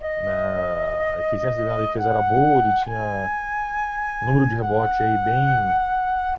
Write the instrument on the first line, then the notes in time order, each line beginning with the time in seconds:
flute
0.00 D#5
1.96 F#5
2.85 G#5
4.60 F#5